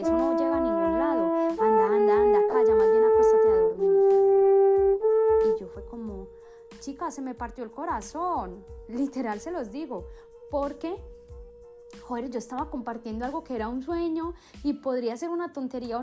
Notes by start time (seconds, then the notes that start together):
0.01 E4
1.57 A4
1.88 G#4
2.51 A4
3.78 G4
5.00 A4
5.61 A#4